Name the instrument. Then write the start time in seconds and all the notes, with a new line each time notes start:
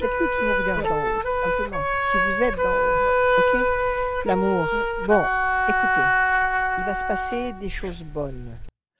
oboe
0.00 B4
0.83 A4
1.24 B4
1.71 C#5
2.57 B4
4.25 A#4
5.08 F#4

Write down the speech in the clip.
peut-être lui qui vous regarde Oui. d'en haut, tout simplement, qui vous aide d'en haut. Ouais. Ok? L'amour. Mm. Bon, écoutez, il va se passer des choses bonnes.